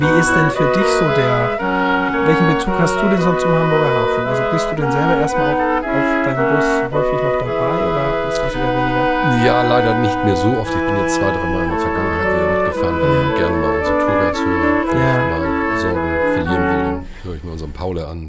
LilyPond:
<<
  \new Staff \with { instrumentName = "flute" } { \time 4/4 \tempo 4 = 113 b'8 cis''8 dis''4 e''4 fis''4~ | fis''4. e''8 dis''2 | e''4 fis''2 e''4~ | e''4 dis''4 e''2 |
fis''1 | gis''2 cis''4 d''4 | b'4 cis''4 d''4 cis''4 | b'4 cis''4 b'4 a'4 | }
  \new Staff \with { instrumentName = "oboe" } { \time 4/4 fis'4 b'2 ais'4 | cis''4 ais'4 b'2~ | b'4 ais'4 b'8 a'8 gis'4 | fis'4 b'2.~ |
b'1~ | b'2 a'2 | b'4. a'4 gis'8 a'4 | gis'4 a'4 gis'4 fis'4 | }
  \new Staff \with { instrumentName = "clarinet" } { \time 4/4 dis'8 e'8 fis'4 gis'4 cis'4~ | cis'4 fis'2. | gis'4 cis'4 dis'4 e'4 | cis'4 fis'4 gis'2 |
dis'1 | e'2. fis'4 | e'2 d'4 e'4~ | e'2~ e'8 d'8 cis'4 | }
  \new Staff \with { instrumentName = "bassoon" } { \time 4/4 b,4 b8 ais8 gis4 fis4 | ais4 fis4 b4 ais4 | gis4 ais4 b4 cis'4 | ais4 b4 e2 |
b1 | e2 a8 gis8 fis4 | gis4 a4 b4 cis'8 d'8 | e'4 cis'8 a8 e4 fis4 | }
>>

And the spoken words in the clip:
Wie ist denn für dich so der, welchen Bezug hast du denn so zum Hamburger Hafen? Also bist du denn selber erstmal auch auf deinem Bus häufig noch dabei oder ist das eher weniger? Ja, leider nicht mehr so oft. Ich bin jetzt zwei, drei Mal in der Vergangenheit wieder mitgefahren, weil mhm. ich auch gerne mal unsere Tourguides höre. Wenn ja. ich mal Sorgen verlieren will, dann höre ich mir unseren Paule an.